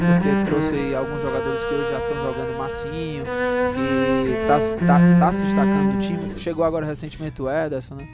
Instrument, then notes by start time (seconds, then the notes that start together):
cello
0.00 F3
0.20 G3
0.50 D#3
0.74 A#3
3.25 B3
3.75 C4
4.27 A3
4.80 F3
5.28 G3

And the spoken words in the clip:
Porque trouxe alguns jogadores que hoje já estão jogando massinho, que tá, tá, tá se destacando no time. Chegou agora recentemente o Ederson, né?